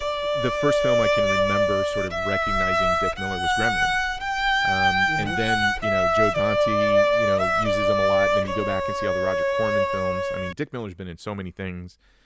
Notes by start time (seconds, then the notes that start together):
0.00 D5
2.10 E5
3.16 F#5
4.20 G5
5.25 F#5
5.82 E5
6.34 D5
7.38 E5
7.65 D5
8.46 C#5